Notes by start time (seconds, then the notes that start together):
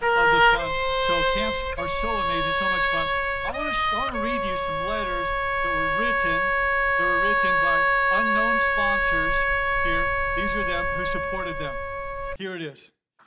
0.01 A#4
0.58 C5
1.76 C#5
3.52 D#5
4.13 C#5